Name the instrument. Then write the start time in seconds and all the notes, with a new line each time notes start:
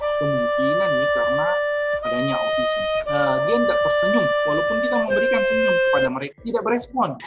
clarinet
0.00 D5
2.01 D#5
3.05 D5
5.08 C5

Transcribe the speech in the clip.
kemungkinan nih karena adanya autism. Uh, dia tidak tersenyum, walaupun kita memberikan senyum kepada mereka, tidak berespon.